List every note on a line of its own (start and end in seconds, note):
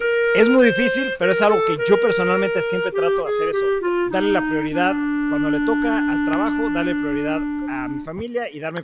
0.00 0.59 A#4
0.59 1.18 C5
1.20 1.48 A#4
1.48 1.77 A4
1.77 2.93 A#4
2.93 3.22 G4
3.23 3.52 G#4
3.52 3.81 G4
3.81 4.10 F4
4.10 4.68 D#4
4.71 8.06 D4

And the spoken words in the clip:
es muy difícil, pero es algo que yo personalmente siempre trato de hacer eso, darle la prioridad cuando le toca al trabajo, darle prioridad a mi familia y darme